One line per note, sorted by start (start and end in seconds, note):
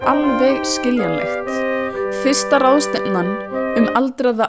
0.00 0.23 C4
0.00 0.23 D#4
0.00 0.96 C5
0.00 0.96 G5
0.23 0.47 D4
0.23 0.47 F4
0.47 0.96 D#4
0.47 0.95 G4
0.96 1.45 B3
0.96 1.20 G#4
0.96 1.45 D5
0.96 1.44 F5
1.20 3.96 G4
1.45 1.94 C4
1.45 1.92 C5
1.45 1.93 D#5
1.92 3.51 G3
1.92 3.49 B4
1.92 3.52 D5
3.49 3.75 C4
3.49 3.96 C5
3.49 3.96 D#5
3.76 3.96 D4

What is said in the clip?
alveg skiljanlegt. Fyrsta ráðstefnan um aldraða